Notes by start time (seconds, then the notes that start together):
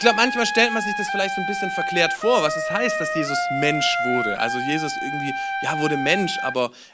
0.00 G#5
1.07 G5
2.20 D#5
3.26 F5
4.38 G5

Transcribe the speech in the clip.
glaube, manchmal stellt man sich das vielleicht so ein bisschen verklärt vor, was es heißt, dass Jesus Mensch wurde. Also Jesus irgendwie, ja, wurde Mensch, aber